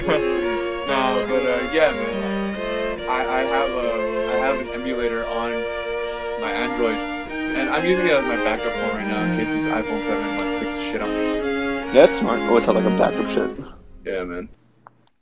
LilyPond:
<<
  \new Staff \with { instrumentName = "violin" } { \time 4/4 \tempo 4 = 142 cis''2 dis''4 f''4~ | f''4 dis''2 d''4~ | d''4 c''2 d''4~ | d''2.~ d''16 f''8.~ |
f''4~ f''16 g''4 gis''4 g''8.~ | g''16 f''4 g''2 f''8.~ | f''2 dis''4 f''4 | fis''4 f''4 dis''2 | }
  \new Staff \with { instrumentName = "violin" } { \time 4/4 gis'4 ais'8 cis''4 c''8 cis''4~ | cis''2 c''4 ais'4~ | ais'4 c''2 ais'4~ | ais'1~ |
ais'2~ ais'16 c''4 ais'8 c''16~ | c''16 d''8 c''8 ais'2~ ais'8.~ | ais'2 gis'2 | ais'4 f'4 ais'4 gis'8 fis'8 | }
  \new Staff \with { instrumentName = "viola" } { \time 4/4 f'2 gis'2 | ais'2 f'2~ | f'1~ | f'2.~ f'16 d'8.~ |
d'4~ d'16 dis'4. f'8 g'8 gis'16~ | gis'16 ais'4 dis'2 d'8.~ | d'2 dis'4 cis'4~ | cis'2. c'4 | }
  \new Staff \with { instrumentName = "cello" } { \time 4/4 cis'8 c'8 ais4 gis4 cis'8 c'8 | ais8 gis8 g4 a4 ais4~ | ais4 a2 ais4~ | ais1~ |
ais4~ ais16 dis'8 d'8 c'8 d'8 dis'8.~ | dis'16 ais8 gis8 g8 f8 dis4 ais8.~ | ais2 c'4 cis'4 | ais4 gis4 fis4 gis4 | }
>>